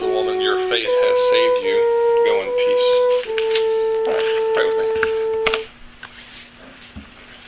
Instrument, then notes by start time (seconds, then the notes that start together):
horn
0.00 F#4
0.84 B4
1.62 A#4
2.43 B4
3.25 A4